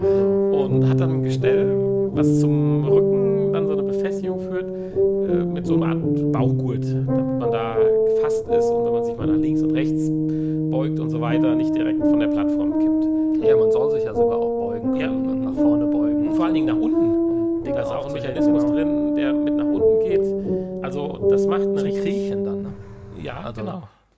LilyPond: \new Staff \with { instrumentName = "tuba" } { \time 4/4 \tempo 4 = 85 g4 c4 g4 d4 | g2 fis4 g8 f8 | e8 d8 c4 c'8 ais8 a4 | ais4 dis2. |
dis'4 d'4 dis'4 a4 | ais4 c'4 d'4 dis'4 | e'4 cis'4 d'2 | a8 g8 fis4 g2 | }